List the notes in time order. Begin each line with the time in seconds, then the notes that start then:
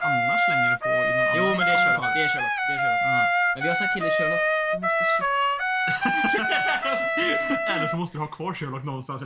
0.00 F5
0.81 D#5
1.59 F5
2.01 F#5
2.38 G#5
2.58 F#5
2.77 F5
3.59 F#5
3.99 D#5
4.82 E5
5.21 C#5
5.59 F#5
6.00 G5
6.41 F#5
6.81 E5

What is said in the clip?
annars längre på i någon jo annan men det är. Sherlock. Det är Sherlock. Det är Sherlock. Ja. Men vi har sagt till dig Sherlock, du måste sluta byta. Eller så måste du ha kvar Sherlock någonstans.